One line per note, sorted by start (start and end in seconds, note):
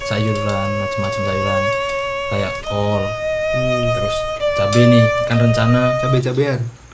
0.00 2.62 C#5
2.63 4.39 D#5
4.40 5.28 D5
5.31 6.20 D#5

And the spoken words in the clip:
sayuran, macam-macam sayuran. Kayak kol, hmm, terus cabe nih, kan rencana cabe-cabean